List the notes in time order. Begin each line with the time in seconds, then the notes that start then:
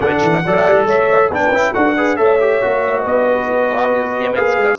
0.00 D3 D4 A4 F#5
0.22 E3
0.45 F#3 A4 D5
0.67 G3
0.86 A3 C#5 E5
1.30 B3 D4 B4 G5
1.50 C#4 E4
1.73 D4 F#4 A4 F#5
1.96 G#4 B4
2.16 A3 A4 C#5 E5
2.40 G4
2.61 A#3 F#4
3.04 B3 B4 D#5
4.35 A#3 G#4 F5
4.56 G#3